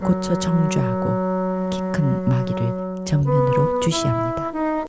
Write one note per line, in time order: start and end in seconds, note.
0.00 3.24 F#3
3.24 3.90 B3
3.90 4.53 E4
4.53 4.85 D#4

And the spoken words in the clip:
고쳐 정좌하고 키큰 마귀를 정면으로 주시합니다.